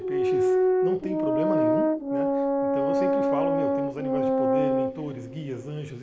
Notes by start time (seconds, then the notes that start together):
0.00 F#4
1.01 D#4
1.99 C#4
3.96 C4